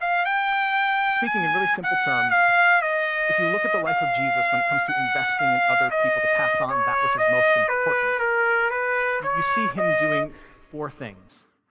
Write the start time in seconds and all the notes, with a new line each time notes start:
0.00 F5
0.25 G5
1.25 G#5
1.83 F#5
2.30 F5
2.81 D#5
3.86 F5
4.88 F#5
5.39 F5
5.90 D#5
6.69 C#5
7.17 D#5
7.68 B4
8.19 A#4
8.70 B4
9.23 C#5
9.77 D#5